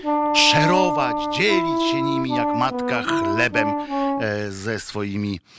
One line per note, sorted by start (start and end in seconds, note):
0.00 1.44 D4
1.44 2.26 E4
2.26 2.67 D4
2.67 3.05 B3
3.05 3.46 E4
3.50 3.85 D4
3.85 4.26 C#4